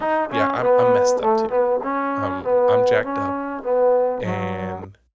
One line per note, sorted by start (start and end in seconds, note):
0.00 0.29 D#4
0.29 0.60 C#4
0.61 1.20 B3
1.20 1.49 A3
1.49 1.79 B3
1.83 2.43 C#4
2.43 3.03 B3
3.03 3.63 C#4
3.63 4.22 B3
4.22 4.82 F#3